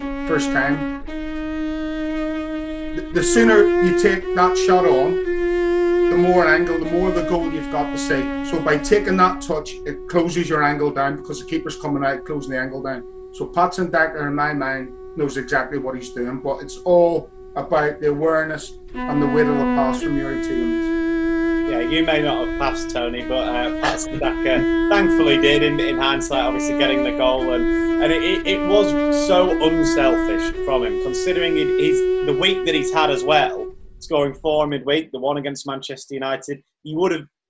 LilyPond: \new Staff \with { instrumentName = "viola" } { \time 4/4 \tempo 4 = 57 cis'4 dis'2 f'4 | fis'4 f'4. dis'8 cis'4~ | cis'4 fis'2.~ | fis'1~ |
fis'2 b4 e'4~ | e'2 dis'4 e'4~ | e'4 d'4 e'4 d'4 | e'4 fis'2. | }